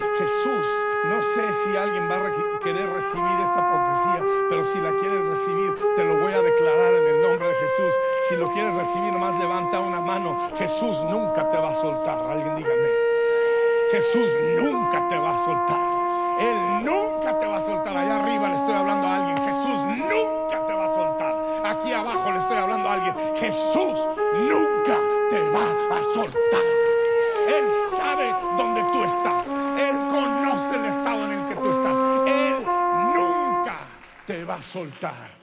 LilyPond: \new Staff \with { instrumentName = "trombone" } { \time 4/4 \tempo 4 = 57 gis'2~ gis'8 g'8 f'4 | g'4. gis'8 ais'4 c''4 | f'2 dis'2 | ais'2 f'2 |
dis'4 cis'2 dis'4~ | dis'4 fis'4 dis'4 gis'4~ | gis'4 ais'4 gis'8 fis'8 f'4 | cis'2 c'4 f'4 | }